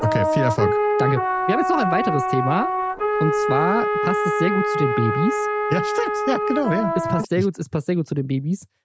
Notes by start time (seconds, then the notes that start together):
0.00 D#4
0.57 G#4
1.15 F#4
2.99 G#4
6.63 E4